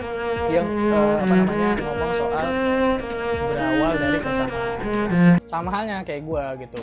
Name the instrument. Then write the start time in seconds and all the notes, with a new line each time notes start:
cello
0.00 A#3
0.59 G#3
1.19 F#3
1.47 G#3
1.79 A#3
2.40 C4
2.99 A#3
3.58 D#4
3.92 D4
4.22 C4
4.48 A#3
4.82 G#3
5.10 F3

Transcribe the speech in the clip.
yang uh, apa namanya ngomong soal berawal dari keresahan. Nah, sama halnya kayak gue gitu.